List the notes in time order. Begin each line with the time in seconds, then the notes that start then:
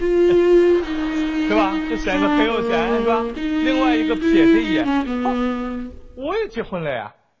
0.00 F4
0.82 D#4
2.12 D4
2.49 A#3
3.36 D#4
4.21 E4
4.63 D#4
4.84 C#4
5.06 B3